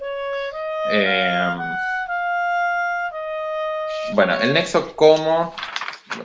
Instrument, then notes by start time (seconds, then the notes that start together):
clarinet
0.00 C#5
0.52 D#5
1.04 F5
1.57 F#5
2.07 F5
3.11 D#5
4.16 C#5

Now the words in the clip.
Em, bueno, el nexo como